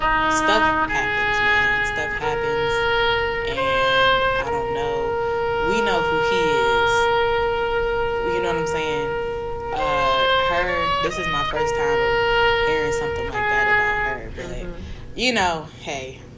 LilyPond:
\new Staff \with { instrumentName = "oboe" } { \time 4/4 \tempo 4 = 135 dis'2 gis'2~ | gis'4 ais'2. | c''2 ais'2~ | ais'1~ |
ais'1~ | ais'2 c''2 | cis''4 dis''4 ais'2~ | ais'2 gis'2 | }